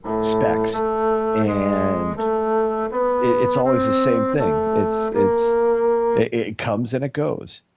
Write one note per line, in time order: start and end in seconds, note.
0.04 0.72 A2
0.72 1.45 A3
1.46 2.16 G#3
2.16 2.89 A3
2.91 3.64 B3
3.64 4.37 C4
4.38 5.11 A3
5.14 6.22 A#3